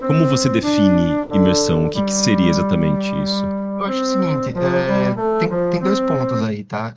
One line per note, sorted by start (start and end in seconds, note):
0.00 0.61 C4
0.61 1.26 D4
1.29 1.93 D3
1.93 3.86 G3
3.86 4.50 C4
4.54 4.87 F3
4.87 5.15 G3
5.15 5.48 A3
5.49 5.79 F3
5.79 6.44 C4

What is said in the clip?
Como você define imersão? O que, que seria exatamente isso? Eu acho o seguinte, é, tem, tem dois pontos aí, tá?